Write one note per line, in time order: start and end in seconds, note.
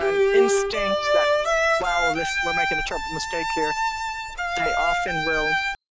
0.00 0.71 G4
0.73 1.45 D5
1.45 1.81 E5
1.83 2.14 F5
2.14 2.87 G5
2.90 4.35 A5
4.37 5.07 F5
5.07 5.75 G5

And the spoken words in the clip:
an instinct that, wow, this we're making a terrible mistake here. They often will